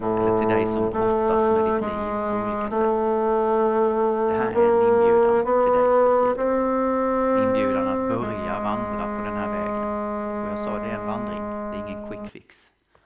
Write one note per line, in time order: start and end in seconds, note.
0.00 0.91 A2
0.93 1.80 A3
1.80 2.69 G#3
2.69 4.51 A3
4.53 5.44 A#3
5.44 6.35 B3
6.36 8.18 C4
8.20 12.29 G#3